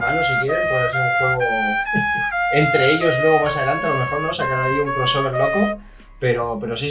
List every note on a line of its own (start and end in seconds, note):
0.00 0.46 F5
0.48 0.92 D#5
0.92 1.38 F5
1.39 1.85 G5
1.85 2.31 G#5
2.31 3.00 F5
3.00 3.45 D#5
3.45 4.37 C#5
4.40 4.85 C5
4.85 5.31 C#5
5.32 5.78 D#5